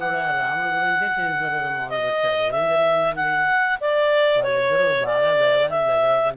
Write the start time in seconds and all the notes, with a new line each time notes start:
0.00 F#5
1.89 D#5
2.51 E5
3.15 F#5
3.80 D5
4.42 C#5
5.06 D5
5.69 E5